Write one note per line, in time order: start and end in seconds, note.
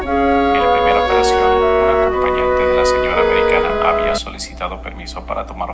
0.00 0.55 C#4
0.00 2.07 C#5
0.00 1.07 F5
0.06 1.06 G#4
0.57 1.08 B3
1.06 2.11 A#3
1.06 3.13 F#4
1.06 1.59 F#5
1.60 2.09 E5
2.09 3.14 B3
2.09 4.18 B4
2.09 3.64 D#5
3.13 3.65 A#3
3.13 4.16 G#4
3.67 4.18 G#3
3.67 4.18 E5